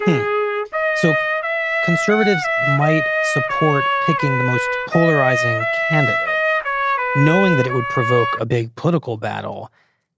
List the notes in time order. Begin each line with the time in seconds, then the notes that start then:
0.00 G#4
0.72 D#5
1.42 E5
2.09 F#5
2.44 E5
2.80 D#5
3.49 C#5
4.18 B4
4.91 D#5
5.59 E5
6.26 D#5
6.64 C#5
6.97 B4
7.68 C#5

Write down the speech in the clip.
Hmm. So conservatives might support picking the most polarizing candidate, knowing that it would provoke a big political battle